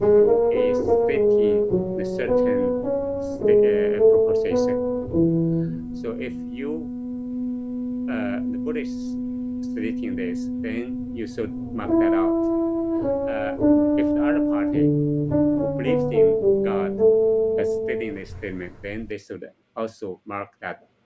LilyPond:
\new Staff \with { instrumentName = "tuba" } { \time 4/4 \tempo 4 = 106 gis8 ais8 b8 ais8 gis4 fis4 | b4 cis'4 gis4 a4 | b4 e4 b2~ | b1~ |
b1~ | b4 e'2 cis'4 | d'2 d4 d'8 cis'8 | b8 a8 g4 a2 | }